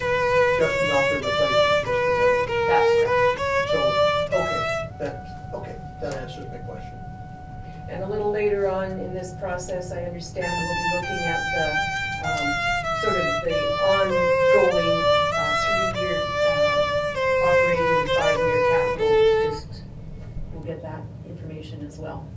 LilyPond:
\new Staff \with { instrumentName = "violin" } { \time 4/4 \tempo 4 = 98 b'4 cis''4 d''4 b'4 | ais'4 b'8 cis''8 d''4 e''4 | fis''1~ | fis''1~ |
fis''4 a''4 g''2 | f''4 e''4 d''4 c''4 | d''4 e''4 d''2 | c''4 b'8 c''16 d''16 b'4 a'4 | }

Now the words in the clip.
Just not the replacement, just the demolition? that's correct. So, okay, that, okay, that answers my question. And a little later on in this process, I understand we'll be looking at the, um, sort of the ongoing, uh, three-year, um, operating and five-year capital, just, we'll get that information as well.